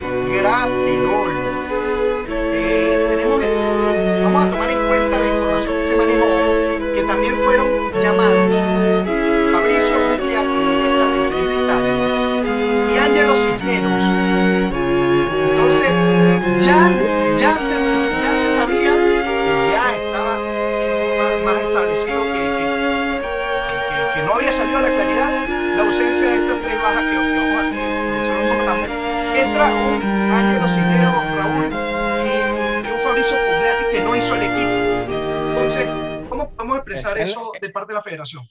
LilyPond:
<<
  \new Staff \with { instrumentName = "violin" } { \time 4/4 \tempo 4 = 53 b'2 cis''4 dis''4 | e''8 dis''8 cis''4 b'4 cis''8 dis''8 | e''4 cis''4 dis''4 f''4 | fis''4 gis''2~ gis''8 fis''8~ |
fis''8 f''4 dis''2 f''8~ | f''8 g''4 gis''2 g''8~ | g''8 gis''4 f''4 g''4. | f''8 g''16 gis''16 g''4 f''4 dis''4 | }
  \new Staff \with { instrumentName = "violin" } { \time 4/4 fis'4. gis'8 a'2 | b'4 a'4 b'4 a'4 | gis'4 fis'2 gis'4 | ais'4 cis''4. c''4 ais'8~ |
ais'8 gis'8 ais'8 c''2 cis''8~ | cis''4. c''4 ais'4.~ | ais'8 c''4 ais'2~ ais'8 | c''4 ais'4. gis'8 g'4 | }
  \new Staff \with { instrumentName = "viola" } { \time 4/4 d'2 e'4 fis'4 | e'2. a4 | e'8 dis'8 cis'4 b2 | cis'4 f'8 fis'8 gis'8 f'8 dis'8 cis'8 |
dis'8 f'8 g'8 gis'2~ gis'8~ | gis'8 ais'4 dis'4 f'4 dis'8~ | dis'4. d'4 dis'4.~ | dis'2 d'4 ais4 | }
  \new Staff \with { instrumentName = "cello" } { \time 4/4 b,4 b4 a4 gis8 fis8 | gis4 a4 gis4 fis4 | cis'8 b8 ais4 b4 gis4 | fis4 cis8 dis8 f8 fis8 gis8 ais8 |
c'8 cis'4 gis2 cis'8~ | cis'8 ais4 c'4 d'4 dis'8~ | dis'8 gis4 ais8 gis8 g8 f8 dis8 | gis4 ais4 ais,4 dis4 | }
>>